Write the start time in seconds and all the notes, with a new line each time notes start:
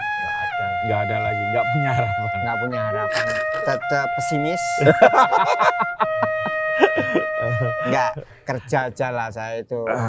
0.00 G#5
0.51 F5
2.71 D#5
3.80 F5
5.98 D#5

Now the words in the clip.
Nggak ada. Nggak ada lagi, nggak punya harapan. Nggak punya harapan. Tetap pesimis. Nggak kerja aja lah saya itu